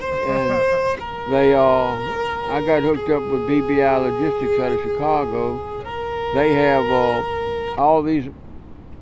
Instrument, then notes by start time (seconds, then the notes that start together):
violin
0.00 C5
0.99 A#4
2.95 G#4
5.84 A#4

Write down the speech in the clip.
And they, uh, I got hooked up with BBI Logistics out of Chicago. Okay. They have uh, all these